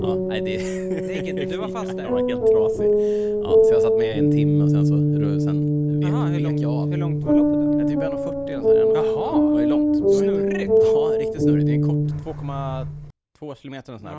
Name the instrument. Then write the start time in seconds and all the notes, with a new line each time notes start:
tuba
0.00 F#3
2.07 B3
2.40 A3
2.77 G#3
3.49 A3
4.13 D3
7.26 D4
7.94 C#4
8.62 A3
9.31 D4
10.02 G3
10.67 A3
11.38 D3